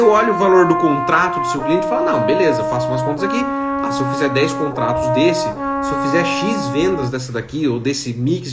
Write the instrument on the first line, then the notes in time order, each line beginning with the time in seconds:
trombone
0.00 F4
1.60 D#4
3.17 C#4
4.76 D#4
5.55 C#4